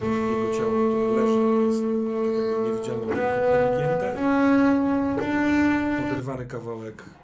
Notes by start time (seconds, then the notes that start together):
0.00 A3
3.13 B3
4.15 C#4
5.20 D4